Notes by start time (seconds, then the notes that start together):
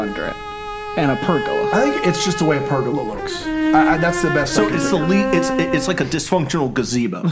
0.00 G#4
3.18 G4
3.29 F4
3.42 D#4
3.95 F4
4.48 D#4
4.71 C#4
4.98 C4